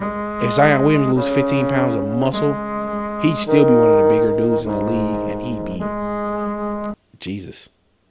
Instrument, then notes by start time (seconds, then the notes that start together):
bassoon
0.00 G#3
1.15 C#3
2.32 G#3
3.46 D#3
4.64 G#2
5.78 G#3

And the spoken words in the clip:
If Zion Williams lose 15 pounds of muscle, he'd still be one of the bigger dudes in the league, and he'd be Jesus.